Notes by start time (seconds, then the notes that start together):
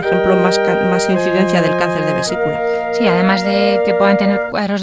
0.00 G3 A#4 D#5 G5
1.12 F3 C5 G#5
2.26 A#3 A#4 F5
3.41 D5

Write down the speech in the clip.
ejemplo, más, más incidencia del cáncer de vesícula. Sí, además de que puedan tener cuadros